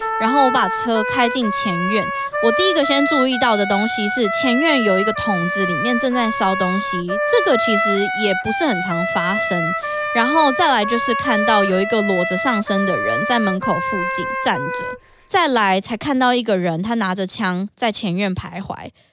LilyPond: \new Staff \with { instrumentName = "trumpet" } { \time 4/4 \tempo 4 = 128 a'2 b'4 cis''4~ | cis''4 d''4 e''4 fis''4~ | fis''4 e''2 d''4~ | d''4 cis''2 d''4 |
e''4 fis''4 g''8 fis''8 e''4~ | e''4 d''2 cis''4 | d''4 e''2 d''4~ | d''4 c''2 b'4 | }